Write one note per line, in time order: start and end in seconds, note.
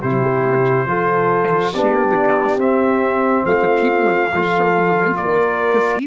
0.00 0.85 C3
0.00 0.87 E4
0.00 0.86 G4
0.00 1.73 C5
0.85 1.71 F3
0.85 1.73 F4
0.85 1.73 A4
1.73 2.57 B3
1.73 2.58 D4
1.73 3.45 G4
1.73 2.59 D5
2.57 3.42 C4
2.57 4.30 C4
2.57 3.45 E5
3.45 4.31 A3
3.45 4.31 F4
3.45 5.16 F5
4.31 5.16 F3
4.31 5.99 F4
4.31 5.15 A4
5.15 5.99 A#3
5.15 5.99 A#4
5.15 5.99 D5